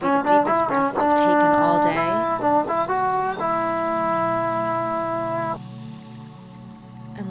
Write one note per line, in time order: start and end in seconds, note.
0.02 0.24 C#4
0.24 0.46 D4
0.46 0.69 E4
0.69 0.93 C#4
0.99 1.94 D4
1.94 2.41 E4
2.41 2.65 D4
2.68 2.88 E4
2.88 3.36 F#4
3.39 5.57 E4